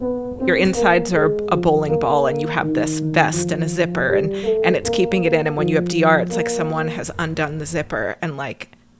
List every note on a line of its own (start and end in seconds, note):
0.00 0.37 B3
0.40 0.74 C4
0.74 1.11 A#3
1.13 1.50 G#3
1.50 1.87 F3
1.87 2.60 A#3
2.60 3.32 D#3
3.32 4.06 F3
4.08 4.43 G3
4.43 4.80 A3
4.84 5.57 A#3
5.57 6.29 F3
6.29 7.03 A#3